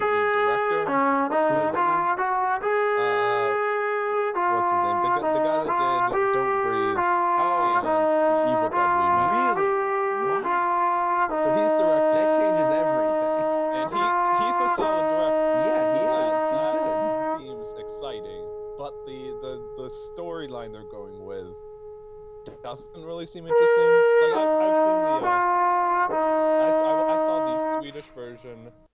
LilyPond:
\new Staff \with { instrumentName = "trombone" } { \time 4/4 \tempo 4 = 69 gis'4 cis'8 dis'8 f'8 fis'8 gis'4~ | gis'4 f'4 dis'8 f'8 g'4 | f'4 dis'4 f'4 g'4 | f'4 dis'2. |
f'4 dis'2. | gis'1~ | gis'2. ais'4 | dis'4 f'4 dis'2 | }